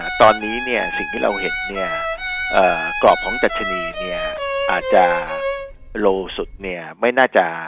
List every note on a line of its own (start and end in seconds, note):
0.00 0.40 F#5
0.40 1.28 G#5
1.28 1.72 F#5
1.74 2.17 E5
2.17 2.61 F#5
2.61 3.05 G#5
3.07 3.48 F#5
3.48 3.92 E5
3.93 4.37 D#5
4.37 4.81 C#5
4.81 5.25 C5
5.27 5.71 C#5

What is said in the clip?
ตอนนี้เนี่ยสิ่งที่เราเห็นเนี่ยกรอบของดัชนีเนี่ยอาจจะโลสุดเนี่ยไม่น่าจะ